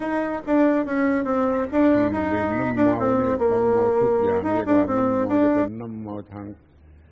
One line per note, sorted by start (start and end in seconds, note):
0.00 0.41 D#4
0.46 0.85 D4
0.85 1.24 C#4
1.24 1.66 C4
1.71 2.11 D4
2.11 2.75 D#4
2.75 2.96 D4
2.99 3.38 C4
3.38 4.42 A#3
4.42 4.63 D#4
4.65 4.86 D4
4.86 5.27 C4
5.27 5.68 D4